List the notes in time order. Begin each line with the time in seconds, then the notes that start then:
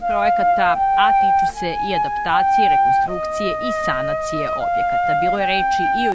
0.00 F5
0.73 G5
1.54 G#5
2.30 G5
3.07 D#5
4.59 F5
5.38 G5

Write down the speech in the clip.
projekata, a tiču se i adaptacije, rekonstrukcije i sanacije objekata. Bilo je reči i o